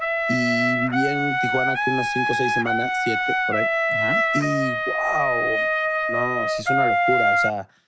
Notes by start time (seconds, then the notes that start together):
0.00 E5
0.92 F#5
1.75 G#5
2.65 F#5
3.52 E5
4.41 D#5
6.65 F5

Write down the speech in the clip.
Y viví en Tijuana que unas cinco o seis semanas, siete por ahí. Ajá. Y wow, no, sí es una locura. O sea,